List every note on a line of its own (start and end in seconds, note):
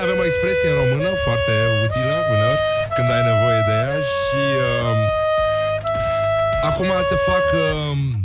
0.00 0.97 B4
0.98 1.90 C#5
1.90 2.86 D#5
2.89 3.86 E5
3.87 4.83 C#5
4.83 5.80 D#5
5.83 6.78 E5
6.78 7.73 C#5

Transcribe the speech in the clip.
avem o expresie în română foarte utilă uneori, când ai nevoie de ea și uh, acum se fac uh,